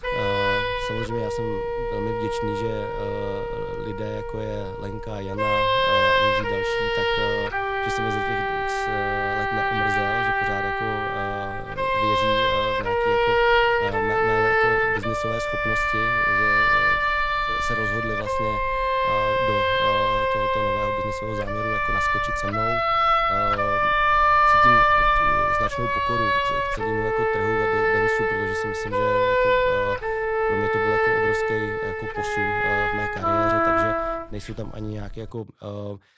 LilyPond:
\new Staff \with { instrumentName = "oboe" } { \time 4/4 \tempo 4 = 56 b'4 ais'2.~ | ais'4 c''4 ais'4 g'4~ | g'2. c''4 | ais'4 a'4 d''2~ |
d''4 c''2. | d''4 e''4 d''2 | cis''4 a'2 b'4 | a'2 gis'4 e'4 | }